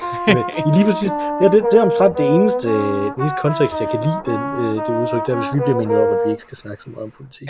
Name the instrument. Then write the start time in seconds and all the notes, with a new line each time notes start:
trombone
0.00 F4
0.52 D#4
1.05 D4
1.60 A#3
2.13 B3
2.63 C#4
3.19 F#4
3.45 E4
3.70 D#4
4.24 C#4
4.76 D#4
5.30 C#4
5.57 B3
5.85 A#3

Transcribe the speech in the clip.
Men I lige præcis, det er, det, det er omtrent det eneste, den eneste kontekst, jeg kan lide den, øh, det udtryk, det er, hvis vi bliver mindet om, at vi ikke skal snakke så meget om politik.